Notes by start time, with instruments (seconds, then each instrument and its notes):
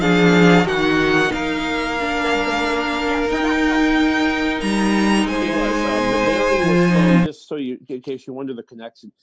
0.00 cello F3, viola D4, violin G#4 F5
0.64 cello D#3, viola D#4, violin F#4 F#5
1.32 cello A#3, violin A#4 F5
2.00 viola D4
3.28 viola D#4, cello D#4, violin G5
4.60 cello G3, violin A#5
5.25 cello G#3, violin C5 G#5
6.61 cello F3, viola F4
6.89 viola D#4